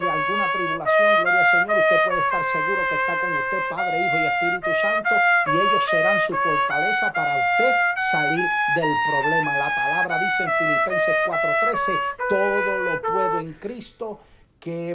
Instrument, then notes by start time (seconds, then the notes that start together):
trumpet
0.00 C#5
0.85 D#5
1.25 F5
1.68 D#5
2.10 C#5
2.31 C5
3.76 F5
4.62 D#5
5.04 F5
5.46 C#5
5.86 D#5
6.32 C#5
6.69 F#5
7.13 F5
7.96 F#5
8.36 G#5
8.81 A#5
9.23 A5
9.44 G#5
10.09 F#5
10.46 E5
10.89 D#5
11.31 E5
11.73 C#5
12.19 B4
13.03 A4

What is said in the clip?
de alguna tribulación, gloria al Señor, usted puede estar seguro que está con usted, Padre, Hijo y Espíritu Santo, y ellos serán su fortaleza para usted salir del problema. La palabra dice en Filipenses 4:13, todo lo puedo en Cristo que